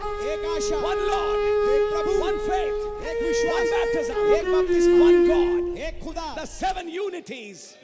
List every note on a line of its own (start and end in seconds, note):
0.00 3.03 G#4
3.03 4.12 A#4
4.12 4.40 G#4
4.42 4.66 F#4
4.66 5.76 F4